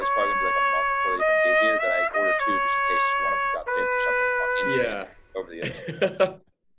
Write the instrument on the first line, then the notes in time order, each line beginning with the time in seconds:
trumpet
0.00 C#5
1.18 D#5
1.79 E5
2.13 D#5
2.39 C#5
3.66 B4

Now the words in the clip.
It's probably gonna be like a month before they even get here that I order two just in case one of them got bent or something. In Yeah. over the ocean.